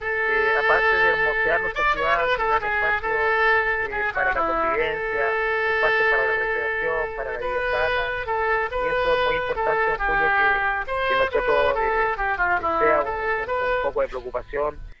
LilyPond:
\new Staff \with { instrumentName = "oboe" } { \time 4/4 \tempo 4 = 138 a'1 | d''8 cis''8 b'8 a'8 gis'4 a'4~ | a'4 gis'8 fis'8 e'4 a'4~ | a'1~ |
a'4 b'2 a'4 | b'2 a'4 g'4~ | g'4 c''4 b'4 a'4 | g'8 f'8 e'4 a'4 b'4 | }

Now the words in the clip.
eh, aparte de hermosear nuestra ciudad, generar espacio eh, para la convivencia, espacios para la recreación, para la vida sana, y eso es muy importante, don Julio, que, que nosotros eh, sea un, foco de preocupación